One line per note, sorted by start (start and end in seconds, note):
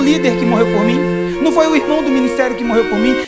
0.00 1.32 F3
0.00 2.59 F4
0.00 1.29 A4
0.00 1.32 C5
1.32 2.61 A#3
1.32 2.92 A#4
1.32 2.61 C#5
2.61 3.24 D#4
2.61 3.24 F#4
2.61 3.24 F#5
2.92 3.24 C5